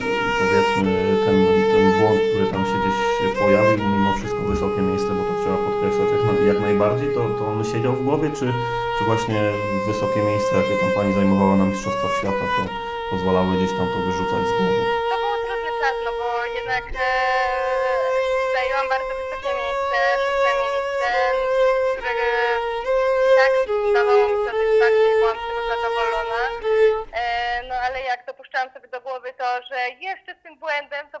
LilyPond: \new Staff \with { instrumentName = "violin" } { \time 4/4 \tempo 4 = 71 ais'4 a'2 ais'4 | c''8 ais'8 gis'2.~ | gis'2 ais'4 c''4~ | c''2 cis''8 b'8 ais'4~ |
ais'1 | c''2. cis''4~ | cis''4 c''4 ais'4 c''4 | gis'4 a'4 ais'4. a'8 | }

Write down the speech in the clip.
e, i powiedzmy ten, ten błąd, który tam się gdzieś pojawił, mimo wszystko wysokie miejsce, bo to trzeba podkreślać jak, na, jak najbardziej, to, to on siedział w głowie, czy, czy właśnie wysokie miejsce, jakie tam Pani zajmowała na Mistrzostwach Świata, to pozwalały gdzieś tam to wyrzucać z głowy? To był trudny czas, no bo jednak e, zajęłam bardzo wysokie miejsce, szóste miejsce, które i tak dawało mi satysfakcję i byłam z tego zadowolona. E, no ale jak dopuszczałam sobie do głowy to, że jeszcze z tym błędem, to